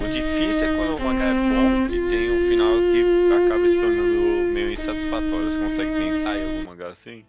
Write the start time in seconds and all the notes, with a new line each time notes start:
0.00 D#4
0.98 C4
1.89 F4
4.77 D#4